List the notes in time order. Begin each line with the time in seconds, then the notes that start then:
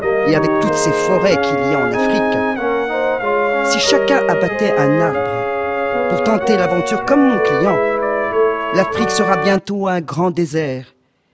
0.00 G3 A#3 D#5
0.32 D#3 D#4 G4 C#5
0.65 A#3 G#4 C5
1.29 C#4 F5
1.93 C4 D#4 G#5
2.56 A#3 C#4 A#4 F#5
2.88 D#4 C5
3.19 G#3 F4 C#5 F5
3.52 C#4
3.83 G3 A#4 D#5
4.48 G#3 G#4 C5
5.12 C#4 C#5 F5
5.92 B3
6.39 A#3 F#4 F#5
7.04 B3 B4 D5
7.36 A3
7.65 G#3 E4 E5
8.01 D5
8.31 A3 A4 C#5
8.93 F#3 F#4 D5